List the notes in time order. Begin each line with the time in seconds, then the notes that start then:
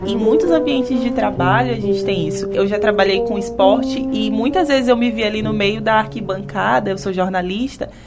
0.00 G3
0.21 A3
0.45 B3
0.90 C4
1.36 C3
1.81 G3
2.70 G#3
3.13 A#3
3.58 C4
4.48 C#4
5.43 C#3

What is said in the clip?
Em muitos ambientes de trabalho a gente tem isso. Eu já trabalhei com esporte e muitas vezes eu me vi ali no meio da arquibancada, eu sou jornalista,